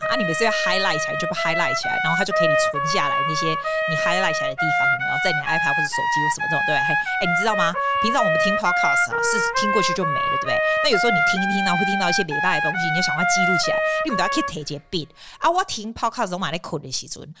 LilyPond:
\new Staff \with { instrumentName = "trumpet" } { \time 4/4 \tempo 4 = 132 dis''2. e''4 | fis''4 dis''4 cis''2 | dis''2 f''4 fis''4 | gis''4 ais''4 gis''4. fis''8 |
f''8 dis''8 cis''4 dis''4 f''4 | ais'4 c''4 cis''4 dis''4 | f''4 g''2 gis''4 | fis''4 f''4 dis''4 cis''4 | }